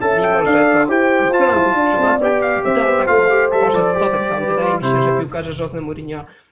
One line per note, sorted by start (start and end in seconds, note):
0.00 0.44 C#4
0.00 0.87 A4
0.00 0.44 E5
0.00 0.22 A5
0.23 0.44 G5
0.44 0.88 D4
0.44 0.87 D5
0.44 0.89 F5
0.87 1.29 E4
0.87 1.31 G4
0.87 1.74 C5
0.87 1.32 G5
1.29 1.51 F4
1.29 2.20 F4
1.29 2.20 A5
1.53 1.73 E4
1.73 1.95 D4
1.73 2.64 D5
1.97 2.18 C4
2.18 2.62 B3
2.18 3.06 G4
2.18 2.41 G5
2.41 2.63 F5
2.64 2.85 C4
2.64 4.38 C5
2.64 3.06 E5
2.85 3.07 B3
3.06 3.52 A3
3.06 3.28 F4
3.06 3.50 F5
3.29 3.51 G4
3.51 3.72 G3
3.51 3.94 A4
3.51 3.73 E5
3.72 3.94 F3
3.72 4.82 D5
3.94 4.81 G3
3.94 4.59 G4
4.38 4.81 B4
4.60 4.81 F4
4.81 5.25 C3
4.81 5.25 E4
4.81 5.26 G4
4.81 5.25 C5